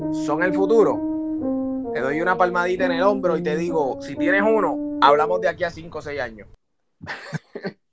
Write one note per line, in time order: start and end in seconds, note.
0.00 0.46 D#4
0.46 0.92 D4
0.93 1.39 D#4
1.41 1.84 C4
1.84 2.76 A#3
2.78 3.23 C4
3.23 3.67 F3
3.67 4.13 C#4
4.16 5.05 D4
5.05 5.52 A3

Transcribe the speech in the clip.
son el futuro, te doy una palmadita en el hombro y te digo, si tienes uno, hablamos de aquí a 5 o 6 años.